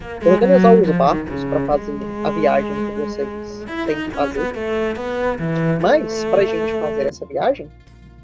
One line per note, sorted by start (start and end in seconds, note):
0.00 0.21 A#3
0.21 0.41 G#3
0.41 0.83 F#3
0.86 1.06 F3
1.06 1.27 D#3
1.29 1.70 C#3
1.70 3.67 G#3
3.67 3.88 E4
3.88 4.09 D#4
4.14 4.35 C#4
4.35 4.54 B3
4.54 4.96 A3
4.96 5.38 B3
5.38 5.81 E3
5.82 7.09 A3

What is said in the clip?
organizar os barcos para fazer a viagem que vocês têm que fazer. Mas, para a gente fazer essa viagem,